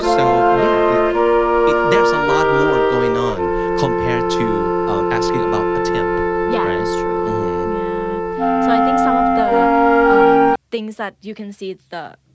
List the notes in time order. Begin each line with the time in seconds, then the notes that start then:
0.00 A3 F4 C5 F5
0.56 D#5
1.12 A#3 A#4 D5
2.23 D#3 G4 C5
3.34 F3 F4 A4
8.36 C4 F5
9.45 A#3 C#4 A#4
10.03 G5